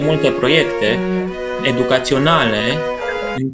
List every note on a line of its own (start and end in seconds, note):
0.00 0.42 C#4
0.00 0.84 F4
0.00 0.42 G#4
0.00 1.27 C#5
0.42 0.86 A#3
0.42 1.25 A#4
0.84 1.28 F#3
0.84 2.96 F#4
1.25 2.14 B3
1.25 2.10 B4
1.31 2.14 D#5
2.12 2.57 A#3
2.12 2.55 C#5
2.12 2.54 C#5
2.54 2.98 B3
2.54 3.38 B4
2.54 2.97 D#5
2.97 3.19 A#3
2.97 3.38 G#4
2.97 3.38 F5
3.20 3.38 G#3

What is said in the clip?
multe proiecte educaționale în